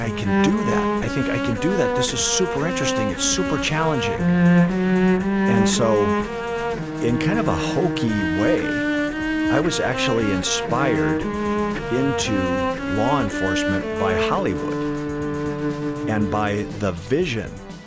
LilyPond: \new Staff \with { instrumentName = "cello" } { \time 4/4 \tempo 4 = 115 gis8 g8 gis4 cis'4 b4 | ais4 c'4 cis'4 ais4 | f4 fis4 g4 gis4 | ais4 dis2~ dis8 dis'8~ |
dis'8 d'4 dis'4 ais8 c'8 cis'8 | ais8 dis4 gis4 ais4 c'8~ | c'8 cis'4 d'4 a4 d8~ | d1 | }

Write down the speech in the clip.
I can do that. I think I can do that. This is super interesting. It's super challenging. And so, in kind of a hokey way, I was actually inspired into law enforcement by Hollywood and by the vision